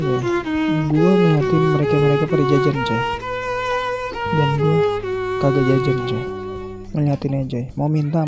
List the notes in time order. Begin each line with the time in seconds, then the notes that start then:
0.00 F#4
0.22 F4
0.44 D#4
0.95 G#4
1.40 F#4
1.82 G#4
2.29 F#4
2.73 A#4
3.20 B4
4.13 A#4
4.58 G#4
5.03 F#4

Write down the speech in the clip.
sih gue ngeliatin mereka-mereka pada jajan coy. Dan gue kagak jajan coy. Ngeliatin aja mau minta